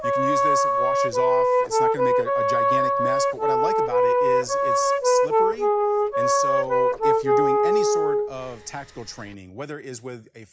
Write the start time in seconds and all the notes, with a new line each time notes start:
0.00 C#5
1.11 B4
1.68 A4
1.95 B4
2.23 C#5
3.36 A4
3.89 B4
4.46 C#5
5.00 B4
5.27 A4
5.55 G#4
6.10 C#5
6.67 B4
6.98 A4
7.22 G#4